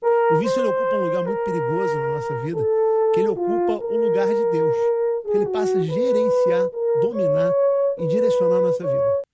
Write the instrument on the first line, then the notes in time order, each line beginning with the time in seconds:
horn
0.02 A#4
0.43 C5
1.25 A#4
2.53 A4
3.36 F4
3.80 A#4
5.24 G#4
5.45 F#4
5.88 B4
6.72 A#4
7.12 C#5
7.97 B4
8.80 C#5